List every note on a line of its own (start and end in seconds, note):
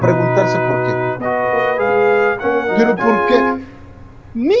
0.00 1.18 B2
0.00 1.19 D#4
0.00 1.18 F#4
0.00 1.20 B4
1.18 1.47 B3
1.18 2.37 B4
1.18 1.79 D#5
1.24 1.77 F#4
1.52 1.77 A#3
1.77 2.37 G#3
1.77 2.36 G#4
1.77 2.38 F5
2.39 2.69 A#3
2.39 2.67 C#4
2.39 2.99 A#4
2.39 2.96 F#5
2.67 2.98 F#3
2.67 2.96 D#4
2.96 3.28 C#4
2.96 3.58 F4
2.96 3.58 G#4
2.96 3.55 G#5
3.30 3.60 C4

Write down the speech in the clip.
preguntarse por qué. Pero ¿por qué? Mi